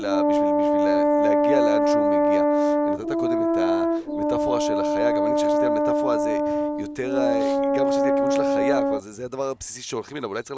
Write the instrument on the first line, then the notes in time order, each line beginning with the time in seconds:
horn
0.00 D4
3.02 E4
4.06 D4
7.01 C#4